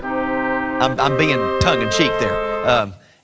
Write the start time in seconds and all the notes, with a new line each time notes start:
0.00 C3 D#4 G4 C5
0.96 C4 G4 C5 D#5
1.89 G#3 A4